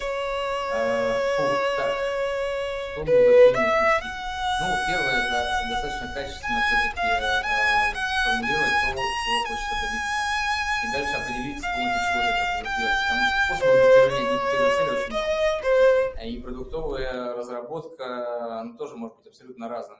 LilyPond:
\new Staff \with { instrumentName = "violin" } { \time 4/4 \tempo 4 = 119 cis''1~ | cis''2 b'4 e''4 | fis''1~ | fis''8. gis''4 f''8 fis''8 gis''4 fis''16~ |
fis''8. gis''4 ais''4 gis''4~ gis''16~ | gis''2. f''4~ | f''4 g''2 c''4 | cis''2 dis''4 c''4 | }